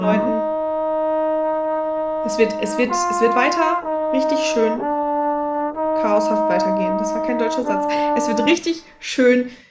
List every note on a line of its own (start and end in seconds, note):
0.00 2.86 D#4
2.89 3.83 F4
3.83 4.78 D#4
4.80 5.74 D4
5.74 7.63 D#4
7.63 8.58 D4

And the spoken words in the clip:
Leuten. Es wird, es wird, es wird weiter richtig schön chaoshaft weitergehen. Das war kein deutscher Satz. Es wird richtig schön